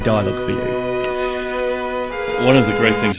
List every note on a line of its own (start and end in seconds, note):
0.00 1.02 B2
0.00 2.09 F#4
0.00 3.12 B4
0.00 2.11 D#5
1.06 2.10 B3
2.09 2.63 A#3
2.09 3.12 G#4
2.09 3.12 F5
2.63 3.12 G#3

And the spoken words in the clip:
dialogue for you. One of the great things